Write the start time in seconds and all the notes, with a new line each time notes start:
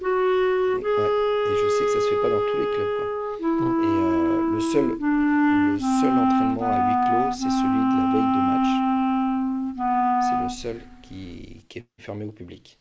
0.00 F#4
0.80 G#4
3.39 E4
4.98 D4
5.78 C4
6.56 B3
7.37 C4
9.75 B3